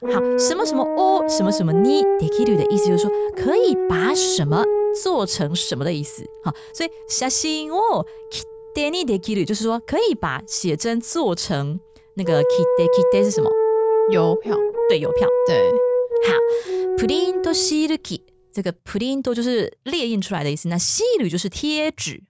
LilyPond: \new Staff \with { instrumentName = "horn" } { \time 4/4 \tempo 4 = 108 b4 dis'2 g'4 | gis'2 fis'2 | gis'4 a'2.~ | a'1~ |
a'1~ | a'2 b'2 | a'2 gis'8 ais'8 b'4~ | b'4 ais'4 fis'2 | }